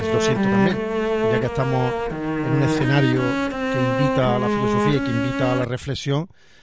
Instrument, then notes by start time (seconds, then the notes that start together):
cello
0.00 A3
0.35 G3
0.72 A3
1.42 A#3
2.10 D#3
2.83 D#4
3.16 C#4
3.51 C4
4.24 G#3
4.93 C#4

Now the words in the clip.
así lo siento también. Y ya que estamos en un escenario que invita a la filosofía y que invita a la reflexión,